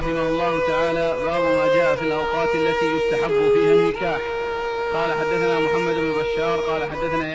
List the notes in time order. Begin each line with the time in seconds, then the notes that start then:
0.01 B4
1.31 C5
1.96 A#4
3.28 G#4
3.94 A#4
6.93 B4